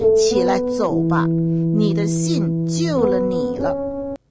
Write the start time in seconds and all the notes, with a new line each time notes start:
0.00 A3
0.30 B3
0.87 E3
2.97 B3
3.58 C#4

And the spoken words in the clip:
：“起来走吧，你的信救了你了。”